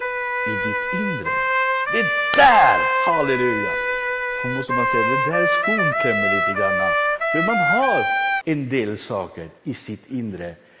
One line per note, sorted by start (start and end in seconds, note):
0.00 1.24 B4
1.24 1.86 C5
1.86 2.48 D5
2.49 3.11 C5
3.11 4.67 B4
4.68 5.31 C5
5.32 5.62 D5
5.62 5.78 E5
5.78 5.92 D5
5.92 6.54 E5
6.55 7.17 D5
7.19 7.49 E5
7.49 7.80 F5
7.82 8.41 G5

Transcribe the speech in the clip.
I ditt inre. Det är där, halleluja, måste man säga, det är där skon klämmer lite grann. För man har en del saker i sitt inre